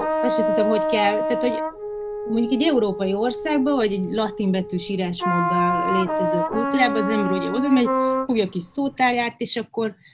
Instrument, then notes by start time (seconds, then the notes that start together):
trombone
0.00 D#4
1.73 G#4
5.20 F4
6.07 D#4
6.53 C#4
7.83 C4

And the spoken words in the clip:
azt sem tudtam, hogy kell, tehát hogy mondjuk egy európai országban, vagy egy latin betűs írásmóddal létező kultúrában az ember ugye oda megy, fogja a kis szótárját, és akkor